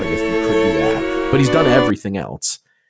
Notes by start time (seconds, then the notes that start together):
0.00 A3 E4 A4 C#5
0.96 A#3 F#4
1.44 B3 D4 D5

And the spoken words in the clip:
I guess you could do that. But he's done everything else.